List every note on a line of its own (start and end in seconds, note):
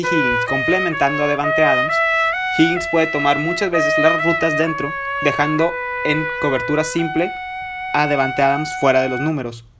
0.02 0.46 B4
0.46 0.92 D#5
0.92 1.38 C#5
1.42 1.88 D#5
1.88 2.33 E5
2.33 2.76 F#5
2.76 3.69 E5
3.73 4.19 D#5
4.19 4.40 E5
4.40 4.64 D#5
4.65 5.58 C#5
5.58 6.97 B4
6.98 9.30 F#5